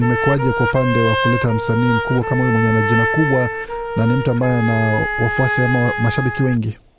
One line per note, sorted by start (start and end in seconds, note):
0.00 0.37 A4
0.38 0.74 A#4
0.74 1.47 C5
1.48 2.21 A#4
2.21 3.68 A4
3.68 4.40 A#4
4.40 6.57 G#4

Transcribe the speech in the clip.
imekuwaje kwa upande wa kuleta msanii mkubwa kama huyu mwenye ana jina kubwa na ni mtu ambaye ana wafuasi ama mashabiki wengi?